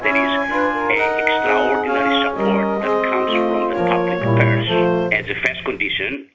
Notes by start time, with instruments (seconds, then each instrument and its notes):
0.00 double bass C#4, trombone E4, saxophone C#5, clarinet G#5
0.48 double bass D4, trombone F4, saxophone B4
0.74 saxophone A#4
0.95 double bass D#4, trombone D#4, clarinet F#5
1.42 double bass C4, saxophone G#4
1.86 trombone C#4, double bass C#4, clarinet F5
2.34 double bass G3, saxophone A#4, clarinet D#5
2.80 double bass G#3, trombone C4, saxophone G#4
3.06 saxophone F#4
3.26 double bass A3, saxophone F4
3.70 trombone F3, clarinet C#5
3.76 double bass A#3
4.20 double bass A#2, trombone G3, saxophone E4
4.66 double bass F3, trombone A3, saxophone F4, clarinet C5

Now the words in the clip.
there is extraordinary support that comes from the public purse as a first condition